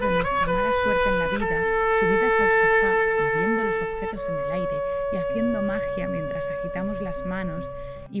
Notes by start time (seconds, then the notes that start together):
0.00 B4
0.23 C#5
0.47 B4
1.39 A4
4.14 C#5